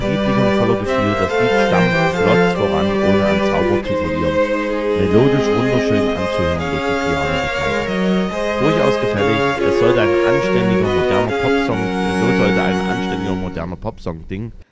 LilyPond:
<<
  \new Staff \with { instrumentName = "violin" } { \time 4/4 \tempo 4 = 141 d''2 e''4 f''4 | g''4 f''4 d''2~ | d''4 c''2. | dis''2.~ dis''8 f''8~ |
f''2~ f''8 dis''4.~ | dis''4. f''4 cis''4.~ | cis''4. dis''4 f''4 fis''8~ | fis''1 | }
  \new Staff \with { instrumentName = "violin" } { \time 4/4 b'2 c''2~ | c''2. b'4~ | b'4 c''2 gis'4~ | gis'2~ gis'8 c''4 cis''8~ |
cis''2.~ cis''8 c''8~ | c''4. cis''4 gis'4 ais'8~ | ais'4. b'8 ais'8 gis'4 ais'8~ | ais'1 | }
  \new Staff \with { instrumentName = "viola" } { \time 4/4 g'2. a'4 | ais'8 g'8 a'4 g'2~ | g'8 f'8 dis'2. | c'2~ c'8 gis'4.~ |
gis'4. ais'2 gis'8~ | gis'2~ gis'8 f'4.~ | f'8 fis'2 cis'4.~ | cis'1 | }
  \new Staff \with { instrumentName = "cello" } { \time 4/4 g2 c'8 ais8 a8 g8 | f8 e8 f4 g2~ | g4 gis2.~ | gis2.~ gis8 cis'8~ |
cis'4 c'8 ais8 gis8 fis4 gis8~ | gis4. cis4 cis'8 b8 ais8~ | ais8 fis4 b4 cis'4 fis8~ | fis1 | }
>>